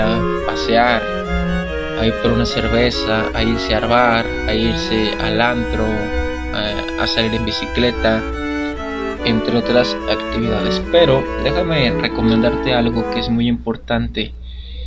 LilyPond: <<
  \new Staff \with { instrumentName = "violin" } { \time 4/4 \tempo 4 = 144 cis''2 dis''4 f''8 fis''8 | dis''2 f''4 cis''4 | fis''8 e''8 dis''8 e''8 fis''4 gis''4~ | gis''4 fis''2. |
gis''2 g''2 | fis''4 e''4 d''2 | cis''4 d''4 b'4 cis''4 | b'4 a'2 b'4 | }
  \new Staff \with { instrumentName = "clarinet" } { \time 4/4 ais'8 gis'8 g'4 c''4 cis''4~ | cis''4 c''4 cis''4 gis'4 | fis'2 b'2~ | b'1~ |
b'2. a'4~ | a'4. g'8 fis'4 b'4 | a'2 b'4. a'8~ | a'8 gis'8 e'2. | }
  \new Staff \with { instrumentName = "clarinet" } { \time 4/4 f'4 dis'8 cis'8 gis'2 | ais'4 gis'2 e'8 dis'8 | cis'4 b8 cis'8 dis'4 e'4~ | e'4 dis'2. |
e'1 | d'4 cis'4 d'4 e'4~ | e'4 fis'4 e'2~ | e'8 d'8 cis'2 b4 | }
  \new Staff \with { instrumentName = "cello" } { \time 4/4 f4 ais4 gis8 fis8 f4 | dis4 gis4 cis4 cis'8 b8 | ais4 b4 b,4 e8 fis8 | gis8 e8 b2. |
e'2. cis'4 | d'4 a4 b8 a8 gis4 | a4 fis4 gis4 a4 | e4 a,4 a4 gis4 | }
>>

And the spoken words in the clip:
a pasear, a ir por una cerveza, a irse a bar, a irse al antro, a, salir en bicicleta, entre otras actividades. Pero déjame recomendarte algo que es muy importante.